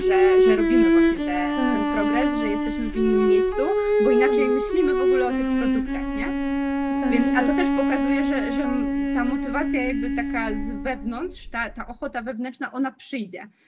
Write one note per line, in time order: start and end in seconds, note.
0.00 0.57 F#4
0.57 1.16 E4
1.16 2.93 D4
2.94 3.52 F#4
3.52 4.69 G#4
4.69 5.27 F#4
5.27 5.86 C4
5.86 11.30 C#4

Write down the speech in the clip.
że, że robimy właśnie te, tak. ten progres, że jesteśmy w innym miejscu, bo inaczej tak. myślimy w ogóle o tych produktach, nie? Więc, a to też pokazuje, że, że ta motywacja jakby taka z wewnątrz, ta, ta ochota wewnętrzna, ona przyjdzie,